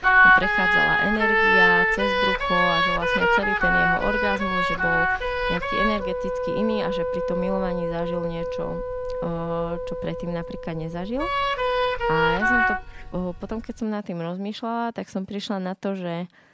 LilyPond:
\new Staff \with { instrumentName = "oboe" } { \time 4/4 \tempo 4 = 150 fis'4 gis'2 a'4~ | a'4 b'4 cis''4. b'8 | ais'8 gis'8 fis'4 b'4 cis''4 | fis'4 b'4 cis''4 b'4~ |
b'1~ | b'1~ | b'1 | cis''4 b'4 ais'4 fis'4 | }